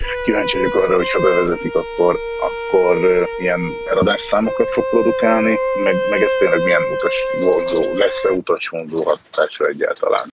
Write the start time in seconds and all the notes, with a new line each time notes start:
0.02 B4
0.98 C5
1.50 A#4
4.43 C5